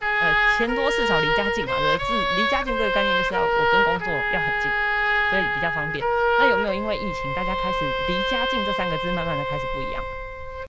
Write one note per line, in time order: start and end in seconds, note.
0.01 0.67 G#4
0.67 1.66 A#4
1.66 1.98 C5
1.98 2.65 C#5
2.65 3.32 C5
3.32 3.98 A#4
4.00 6.00 G#4
6.00 6.67 A#4
6.67 10.67 C5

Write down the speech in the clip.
呃，钱多事少离家近嘛，对不对？离家近这个概念就是要我跟工作要很近，所以比较方便。那有没有因为疫情，大家开始离家近这三个字慢慢的开始不一样了？